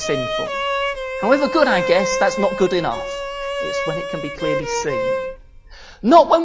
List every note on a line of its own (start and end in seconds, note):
0.00 0.47 D#5
0.47 0.94 C#5
0.94 2.89 C5
2.91 4.38 C#5
4.38 4.62 C5
4.62 4.86 A#4
4.87 5.36 C5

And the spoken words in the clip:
sinful. However good our guess, that's not good enough. It's when it can be clearly seen. Not when